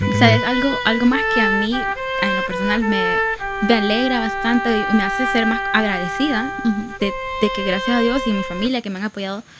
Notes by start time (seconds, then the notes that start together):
0.01 B4
1.10 A4
1.72 G4
1.95 C5
2.50 B4
2.81 A4
3.38 G4
7.00 C5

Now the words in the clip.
¿Sabes? Algo, algo más que a mí, en lo personal, me, me alegra bastante y me hace ser más agradecida Ujú. de, de que gracias a Dios y a mi familia que me han apoyado,